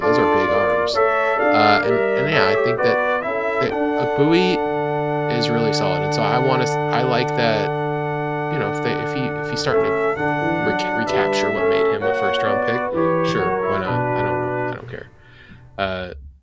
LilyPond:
<<
  \new Staff \with { instrumentName = "trumpet" } { \time 4/4 \tempo 4 = 130 d''2 e''4 f''4 | e''2 d''4 e''4 | fis''1~ | fis''1~ |
fis''1~ | fis''4 e''4 fis''2 | e''2 fis''4 d''4 | cis''2 b'2 | }
  \new Staff \with { instrumentName = "horn" } { \time 4/4 a'4 d''4 cis''4 d''4~ | d''4 cis''4 b'4 a'4~ | a'1~ | a'1~ |
a'1~ | a'1 | b'4 a'4 cis''4. b'8~ | b'4 ais'4 fis'2 | }
  \new Staff \with { instrumentName = "trombone" } { \time 4/4 f'2 a'2 | ais'4 a'8 g'8 fis'4 e'4 | d'1~ | d'1~ |
d'1~ | d'4 cis'4 d'2~ | d'4 cis'4 fis'2 | g'4 fis'8 e'8 d'2 | }
  \new Staff \with { instrumentName = "tuba" } { \time 4/4 d'4 ais4 a4 d'4 | g4 a4 b4 cis'4 | d'2 d2~ | d1~ |
d1~ | d4 a4 d8 e8 fis4 | g4 a4 ais4 b4 | e4 fis4 b,2 | }
>>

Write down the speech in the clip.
Those are big arms. Uh, and and yeah, I think that that Ogbuehi is really solid. And so I want to I like that you know, if they if he if he's starting to rec- recapture what made him a first round pick, sure, why not? I don't know. I don't care. Uh